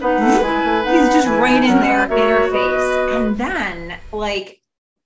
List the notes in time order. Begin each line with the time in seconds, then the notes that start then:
0.00 B3 D#4 B4 F#5
0.19 A3
0.41 G#3 E4 G#5
0.64 A3
0.81 B3 D#4 F#5
1.24 E3 E4 G#5
1.47 D#4
1.63 F#3 C#4 A#4 F#5
1.86 G#3 B4
2.07 A#3 F#4 C#5 E5
2.50 B3 B4 D#5